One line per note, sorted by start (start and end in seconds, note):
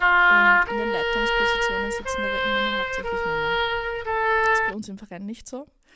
0.00 0.65 F4
0.66 2.01 A#4
2.05 3.03 C5
3.03 4.04 A#4
4.05 4.72 A4